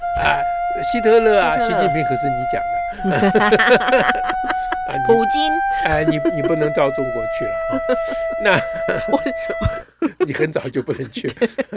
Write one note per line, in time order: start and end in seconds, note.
0.00 2.95 F5
2.95 4.91 F#5
4.91 5.90 G5
5.91 9.82 E5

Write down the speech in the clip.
啊，希特勒啊，习近平可是你讲的。啊，普京，哎，你你不能到中国去了啊！那我你很早就不能去了，